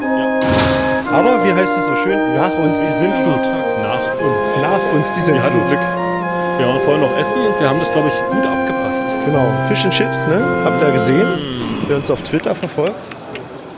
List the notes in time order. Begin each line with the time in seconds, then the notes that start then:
0.00 C4 D#4 C5 G#5
1.04 D4 F4 A#4 F5
2.08 D#4 G5
2.60 D4
3.10 C4 C5
3.60 A#3
4.17 G#3 F4 G#5
4.65 G3
5.16 F3 C#5
5.96 A#5
6.22 C5 G#5
6.74 G3
7.24 G#3
7.81 A#3
8.28 C4 G5
9.33 C3 E4
9.83 A#4
10.36 F3 C4 A4 F5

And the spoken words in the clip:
ja. Aber wie heißt es so schön? Nach uns die Sintflut. Nach uns. Nach uns die Wir hatten Sintflut. Glück. Wir waren vorhin noch essen und wir haben das, glaube ich, gut abgepasst. Genau. Fish and Chips, ne? Habt ihr gesehen? Wer uns auf Twitter verfolgt.